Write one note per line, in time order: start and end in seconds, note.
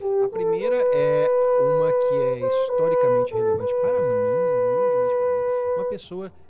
0.00 0.30 G4
0.32 0.60 A4
0.60 2.40 B4
2.40 2.68 C5
2.68 3.28 B4
3.31 3.59 A4
3.59 5.99 B4